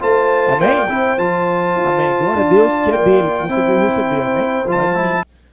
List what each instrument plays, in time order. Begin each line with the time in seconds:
0.00 tuba A3, trombone F4, horn C5, trumpet A5
0.58 tuba A#3, horn D5, trumpet G5
0.89 tuba C4, trombone E4, horn C5
1.17 tuba F3, trombone F4, trumpet A5
1.75 tuba F4
2.34 tuba D4, horn D5
2.92 tuba A#3, trumpet G5
3.48 tuba C4, trombone E4, horn C5
4.65 tuba F3, trombone F4, trumpet A5
4.94 trombone E4